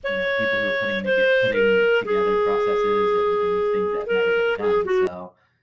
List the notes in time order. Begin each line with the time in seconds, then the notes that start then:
0.03 C#5
1.04 C5
1.53 A#4
2.05 G#4
4.06 A#4
4.59 G#4
4.84 F#4